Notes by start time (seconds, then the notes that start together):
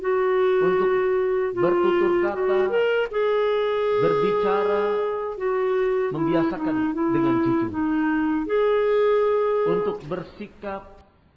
0.00 F#4
1.53 F4
2.32 F#4
2.69 A#4
3.10 G#4
5.37 F#4
6.13 E4
6.55 D#4
6.93 E4
7.70 D#4
8.45 G#4